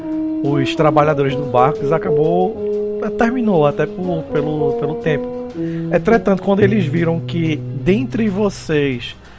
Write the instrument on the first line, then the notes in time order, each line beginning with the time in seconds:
tuba
0.00 D#4
0.50 E4
0.74 D#4
1.03 C#4
1.29 B3
1.54 A3
1.77 G#3
2.05 A3
2.54 G#3
4.03 C#4
4.29 B3
4.57 A#3
5.04 B3
5.54 E3
6.08 F#3
6.59 B2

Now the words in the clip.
os trabalhadores do barco acabou. terminou até por, pelo, pelo tempo. Entretanto, quando eles viram que dentre vocês